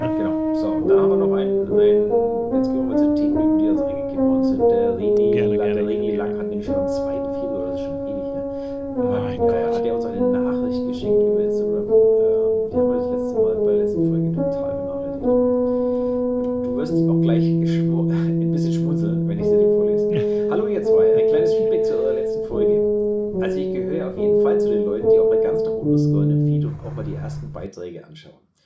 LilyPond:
\new Staff \with { instrumentName = "tuba" } { \time 4/4 \tempo 4 = 72 dis'4 g4 gis8 ais8 c'8 d'8 | dis'8 cis'8 c'8 ais8 gis2 | cis'2~ cis'8. b8 ais8.~ | ais16 b4 gis4 a4 b8. |
a16 gis8 e8 cis'4 b4.~ b16~ | b16 e2. gis8.~ | gis4 a2 gis4 | fis4 gis4 a4 d4 | }